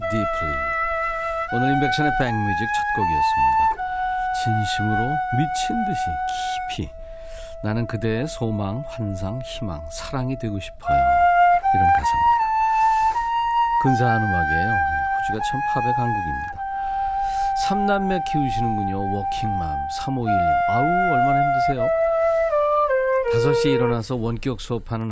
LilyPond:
\new Staff \with { instrumentName = "flute" } { \time 4/4 \tempo 4 = 80 e''2 fis''4 gis''4 | a''4 fis''2.~ | fis''4 e''2.~ | e''2~ e''8 f''4 g''8 |
ais''8 a''4 ais''4 g''4.~ | g''8 gis''4. g''2~ | g''2. f''4~ | f''4 e''4 d''8 c''8 ais'4 | }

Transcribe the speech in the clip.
Deeply 오늘 인백션의 백뮤직 첫 곡이었습니다. 진심으로 미친 듯이 깊이 나는 그대의 소망, 환상, 희망, 사랑이 되고 싶어요. 이런 가사입니다. 근사한 음악이에요. 네, 호주가 참 팝의 강국입니다. 삼남매 키우시는군요. 워킹맘 3521님. 아우 얼마나 힘드세요. 5시에 일어나서 원격 수업하는